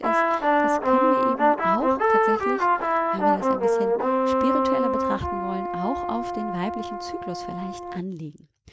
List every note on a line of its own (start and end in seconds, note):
0.03 0.41 E4
0.41 0.81 D4
0.82 1.38 C4
1.38 1.58 D4
1.58 1.78 E4
1.81 1.99 C4
1.99 2.39 A4
2.40 2.59 G4
2.59 2.79 F4
2.80 3.19 E4
3.19 3.39 D4
3.39 3.59 C4
3.59 3.99 A#3
4.00 5.20 C4
5.20 8.00 F4